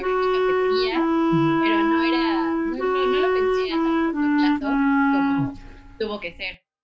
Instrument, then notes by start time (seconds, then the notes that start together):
clarinet
0.00 F#4
0.91 E4
2.77 F#4
3.68 E4
4.12 D4
4.59 C#4